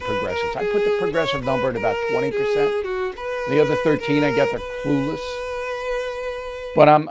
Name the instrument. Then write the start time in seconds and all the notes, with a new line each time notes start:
violin
0.00 B4
0.28 A#4
0.58 G#4
1.13 C#5
1.42 B4
1.75 A#4
2.31 G#4
2.84 F#4
3.16 B4
3.98 A#4
4.57 B4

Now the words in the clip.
progressives. I put the progressive number at about 20%. And the other 13, I get they're clueless. But I'm,